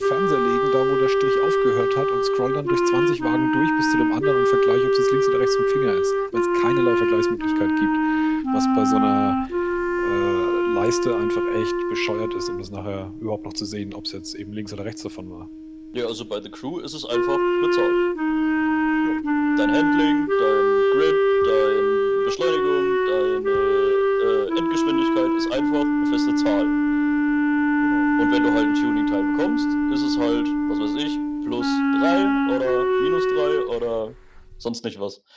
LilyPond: \new Staff \with { instrumentName = "clarinet" } { \time 4/4 \tempo 4 = 57 g'2~ g'8 f'8 dis'4 | g'2 f'4 dis'4 | c'4 f'2. | dis'1~ |
dis'16 f'4 dis'4 d'4 g'8.~ | g'4~ g'16 fis'4 g'4 e'8.~ | e'16 d'2.~ d'8.~ | d'2 cis'4 fis'4 | }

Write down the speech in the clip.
Fernseher legen, da wo der Strich aufgehört hat und scroll dann durch 20 Wagen durch bis zu dem anderen und vergleiche, ob es jetzt links oder rechts vom Finger ist, weil es keinerlei Vergleichsmöglichkeit gibt, was bei so einer äh, Leiste einfach echt bescheuert ist, um das nachher überhaupt noch zu sehen, ob es jetzt eben links oder rechts davon war. Ja, also bei The Crew ist es einfach eine Zahl. Ja. Dein Handling, dein Grip, deine Beschleunigung, deine äh, Endgeschwindigkeit ist einfach eine feste Zahl. Genau. Und wenn du halt ein Tuning-Teil bekommst, ist es halt, was weiß ich, plus 3 oder minus 3 oder sonst nicht was.